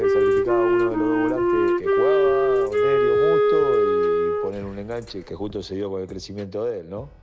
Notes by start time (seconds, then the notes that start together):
0.00 G4
0.45 F4
0.90 D#4
1.33 F4
1.83 G4
2.69 G#4